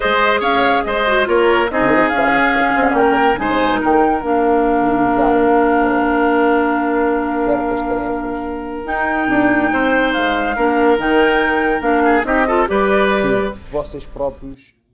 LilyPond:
<<
  \new Staff \with { instrumentName = "flute" } { \time 4/4 \tempo 4 = 142 dis''4 f''4 dis''4 cis''4 | dis''4 f''2 g''4 | gis''4 g''4 f''2~ | f''1~ |
f''1~ | f''4 g''2. | f''2 g''2 | f''4 dis''4 d''2 | }
  \new Staff \with { instrumentName = "oboe" } { \time 4/4 c''4 cis''4 c''4 ais'4 | gis'2. ais'4 | c''4 ais'2.~ | ais'1~ |
ais'1~ | ais'2. c''4~ | c''4 ais'2.~ | ais'8 gis'8 g'8 a'8 b'2 | }
  \new Staff \with { instrumentName = "clarinet" } { \time 4/4 gis'2~ gis'8 fis'8 f'4 | dis'4 cis'2. | dis'2 d'2~ | d'1~ |
d'1~ | d'4 dis'2.~ | dis'4 d'4 dis'2 | d'4 dis'8 f'8 g'2 | }
  \new Staff \with { instrumentName = "bassoon" } { \time 4/4 gis4 cis'4 gis4 ais4 | c'4 cis'4. c'8 ais4 | gis4 dis4 ais2~ | ais1~ |
ais1~ | ais4 dis'4 d'4 c'4 | gis4 ais4 dis2 | ais4 c'4 g2 | }
>>